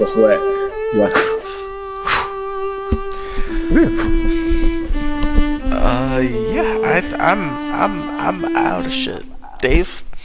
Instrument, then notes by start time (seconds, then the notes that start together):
viola
0.00 G4
0.70 A4
1.42 G4
3.48 E4
4.93 D4
5.60 C4
6.30 A3
7.00 D4
8.39 E4
8.75 C4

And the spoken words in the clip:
a sweat. You like, Yeah. Uh, yeah. I, th- I'm, I'm, I'm out of shit. Dave.